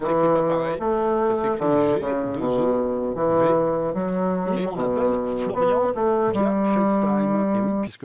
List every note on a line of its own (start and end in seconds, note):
0.00 0.76 E3
0.79 1.58 A3
1.58 1.98 D3
2.00 2.38 C#3
2.38 3.15 B2
3.15 3.94 E3
3.94 4.73 F#3
4.74 5.53 B2
5.53 5.93 B3
5.95 6.33 A3
6.33 7.87 G3